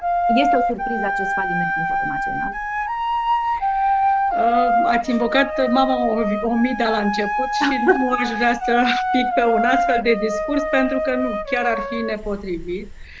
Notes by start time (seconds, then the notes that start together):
0.00 F5
0.77 G5
2.52 G#5
2.87 A#5
3.59 G5
4.31 F5
5.03 D#5
6.46 G#5
8.59 F#5
9.31 F5
10.03 D#5
11.45 C#5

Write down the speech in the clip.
este o surpriză acest faliment informațional? Uh, ați invocat mama Omida la început și nu aș vrea să pic pe un astfel de discurs pentru că nu chiar ar fi nepotrivit.